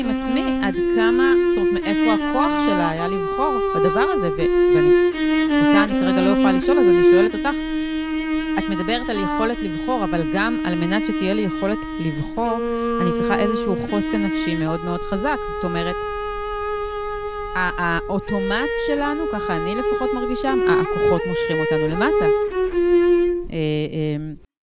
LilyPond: \new Staff \with { instrumentName = "viola" } { \time 4/4 \tempo 4 = 82 c'4 f'4. dis'8 d'4 | g'2 f'4 dis'8 d'8 | c'4 f'4 dis'2~ | dis'8 d'8 dis'2.~ |
dis'4 ais2 dis'4 | gis'1~ | gis'4 ais'4 gis'2 | fis'8 gis'8 ais'4 gis'8. fis'16 f'4 | }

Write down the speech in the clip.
עם עצמי עד כמה, זאת אומרת, מאיפה הכוח שלה היה לבחור בדבר הזה, ו- ואני, אותה אני כרגע לא יכולה לשאול, אז אני שואלת אותך, את מדברת על יכולת לבחור, אבל גם על מנת שתהיה לי יכולת לבחור, אני צריכה איזשהו חוסן נפשי מאוד מאוד חזק. זאת אומרת, האוטומט שלנו, ככה אני לפחות מרגישה, הכוחות מושכים אותנו למטה. אה, אמ,